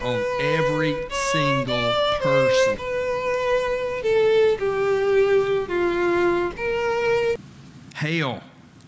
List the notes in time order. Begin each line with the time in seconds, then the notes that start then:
0.00 B4
1.09 C#5
1.67 D5
2.20 C5
2.78 B4
4.02 A4
4.59 G4
5.68 F4
6.57 A#4